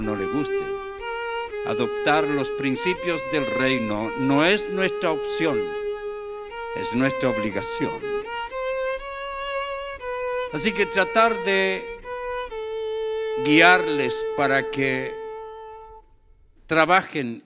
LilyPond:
\new Staff \with { instrumentName = "violin" } { \time 4/4 \tempo 4 = 120 g'2 ais'4 gis'4~ | gis'4. ais'8 c''2 | ais'4 gis'2.~ | gis'4 ais'4 c''4 ais'4 |
gis'8 ais'8 c''4 cis''2 | b'4 ais'2. | b'4 a'2.~ | a'1 | }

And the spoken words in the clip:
no le guste. Adoptar los principios del reino no es nuestra opción, es nuestra obligación. Así que tratar de guiarles para que trabajen